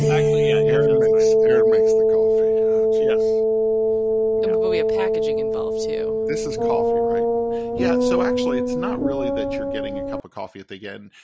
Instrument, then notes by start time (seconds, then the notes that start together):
tuba
0.00 A3
6.57 A#3
7.78 B3
9.01 C#4